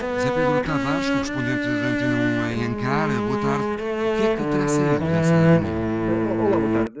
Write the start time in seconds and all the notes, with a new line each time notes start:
0.00 B3
0.66 C#4
1.25 D4
2.54 G#3
3.78 A3
4.38 D3
5.00 E3
5.62 A2